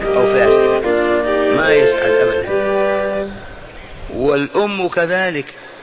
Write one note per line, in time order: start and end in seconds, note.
0.00 0.41 G3
0.00 0.43 A#3
0.00 0.82 G4
0.00 0.81 D#5
0.43 0.82 A3
0.43 0.83 C4
0.82 1.62 A#3
0.82 1.23 D4
0.82 1.23 F4
0.82 1.62 D5
1.23 1.64 D#4
1.23 1.63 G4
1.62 2.43 A3
1.62 2.44 F4
1.62 2.44 A4
1.62 2.43 C5
2.44 3.29 G3
2.44 3.25 G4
2.44 3.26 B4
2.44 3.26 D5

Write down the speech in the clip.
أو فاسدة. ما يسعد أبدا. والأم كذلك.